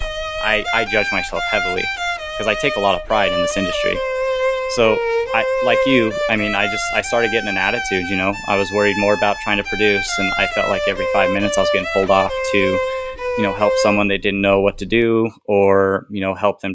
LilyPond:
\new Staff \with { instrumentName = "violin" } { \time 4/4 \tempo 4 = 137 dis''4. f''8 g''4 f''4 | g''8 f''8 dis''2 d''4 | dis''8 d''8 c''2 ais'4 | c''2 d''8 e''8 f''4 |
g''2. a''4~ | a''2 g''4 f''4 | e''8 d''8 c''4 d''4 e''8 d''8 | c''2 b'4 c''4 | }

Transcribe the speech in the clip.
I, I judge myself heavily because I take a lot of pride in this industry. So I like you, I mean, I just I started getting an attitude, you know. I was worried more about trying to produce and I felt like every 5 minutes I was getting pulled off to you know help someone they didn't know what to do or you know help them